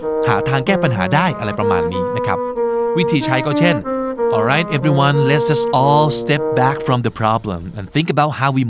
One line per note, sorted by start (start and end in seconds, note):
0.00 0.64 D#3
0.65 0.94 F3
0.94 1.25 F#3
1.25 1.57 G#3
1.59 1.90 A#3
1.90 2.54 B3
2.54 3.18 A#3
3.19 3.48 D#4
3.48 3.80 D4
3.83 4.15 C4
4.16 4.48 A#3
4.48 4.80 G#3
4.80 5.11 F3
5.11 5.75 A#3
5.76 6.35 A#2
6.35 6.99 D#3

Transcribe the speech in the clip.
หาทางแก้ปัญหาได้อะไรประมาณนี้นะครับวิธีใช้ก็เช่น Alright everyone let's just all step back from the problem and think about how we